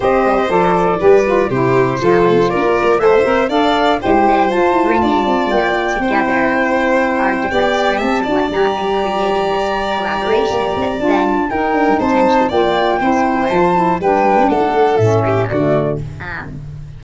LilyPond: <<
  \new Staff \with { instrumentName = "flute" } { \time 4/4 \tempo 4 = 120 dis''4 d''2 c''4~ | c''4 d''4 e''4 f''4 | g''4 a''2 g''4~ | g''1 |
a''4 ais''2.~ | ais''2 a''4 g''4 | a''4 g''2 a''4 | g''4 fis''4 e''4 d''4 | }
  \new Staff \with { instrumentName = "violin" } { \time 4/4 c''2 b'4 g'4 | a'4 ais'4 c''4 d''4 | c''2 d''2 | c''2. d''4 |
e''8 d''2.~ d''8~ | d''2. ais'4 | c''4 d''4 c''2 | b'4 a'4. g'8 fis'4 | }
  \new Staff \with { instrumentName = "saxophone" } { \time 4/4 g'4 a'4 g'8 f'8 e'4 | f'2 a'8 ais'8 a'4 | g'4 f'2. | e'2. g'4~ |
g'8 fis'8 g'2.~ | g'2 f'4 dis'4~ | dis'4 f'4 e'4 f'8 e'8 | d'2 cis'4 a4 | }
  \new Staff \with { instrumentName = "tuba" } { \time 4/4 c'4 f4 g4 c4 | f4 ais4 a8 c'8 d'4 | e'4 f'8 e'8 d'8 c'8 ais4 | c'2. b4 |
c'8 d'8 g2.~ | g8 a8 ais8 c'8 d'4 dis'8 d'8 | c'4 ais4 c'4 f4 | g4 a4 a,4 d4 | }
>>